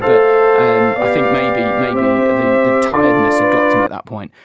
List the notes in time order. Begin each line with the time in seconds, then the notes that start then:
0.00 A3 A4 C5 F5
0.95 B3 G4 D5
1.92 C4 C5 E5
2.91 D4 F4 A4 D5
3.38 B4